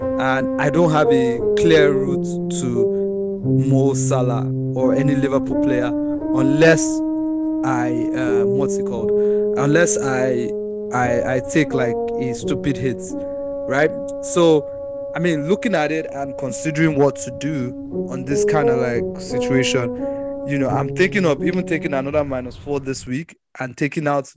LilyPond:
\new Staff \with { instrumentName = "tuba" } { \time 4/4 \tempo 4 = 87 c'4. ais8 gis8 g8 f4 | g4 c2 c'4 | d'4 dis'2. | g4 gis2. |
cis'4 ais4 fis4 cis'4~ | cis'1~ | cis'2 fis8 gis8 ais8 fis8 | b4 cis'4 cis4 fis4 | }